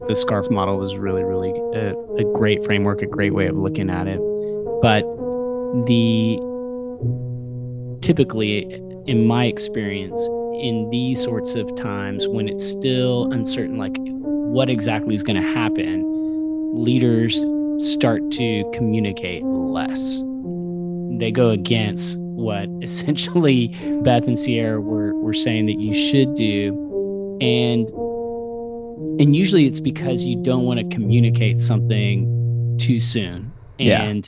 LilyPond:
\new Staff \with { instrumentName = "tuba" } { \time 4/4 \tempo 4 = 58 b4 ais4 gis4 dis4 | gis8 ais8 b4.~ b16 b,4 fis16~ | fis8. gis4 ais4 b4 g16~ | g8. c'4 d'4 dis'4~ dis'16~ |
dis'8. d'4 ais4 c'4 f16~ | f2. d'4 | dis'4 d'4 g8 a8 ais4 | dis4 f4 ais,2 | }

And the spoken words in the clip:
the scarf model was really really a, a great framework a great way of looking at it but the typically in my experience, in these sorts of times when it's still uncertain, like what exactly is going to happen, leaders start to communicate less. They go against what essentially Beth and Sierra were were saying that you should do, and and usually it's because you don't want to communicate something too soon and